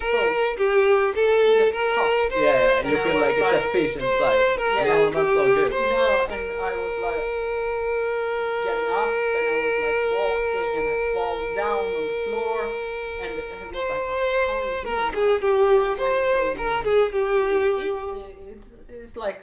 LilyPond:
\new Staff \with { instrumentName = "violin" } { \time 4/4 \tempo 4 = 105 ais'4 g'4 a'4 ais'4 | c''4 ais'2 c''4 | ais'8 gis'8 g'4 c''4 ais'4~ | ais'1~ |
ais'1~ | ais'1 | c''2 ais'8 gis'8 g'4 | c''4 ais'8 gis'8 g'2 | }